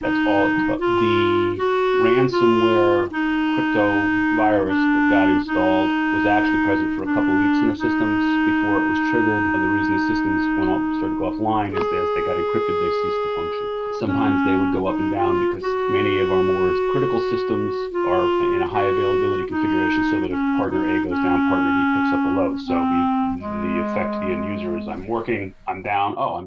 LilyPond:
\new Staff \with { instrumentName = "clarinet" } { \time 4/4 \tempo 4 = 77 dis'4 f'4 fis'4 f'4 | dis'2 d'4 dis'4~ | dis'4 d'4 dis'2~ | dis'2. gis'4~ |
gis'2 cis'4 dis'8 f'8 | fis'2. f'4 | fis'4 dis'4 cis'8 dis'8 cis'4~ | cis'4 c'4 gis2 | }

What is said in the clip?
That's all it took. The ransomware crypto virus that got installed was actually present for a couple of weeks in our systems before it was triggered. The reason the systems went up, started to go offline is that as they got encrypted, they ceased to function. Sometimes they would go up and down because many of our more critical systems are in a high availability configuration so that if partner A goes down, partner B picks up the load. So we, the effect to the end user is I'm working, I'm down, oh, I'm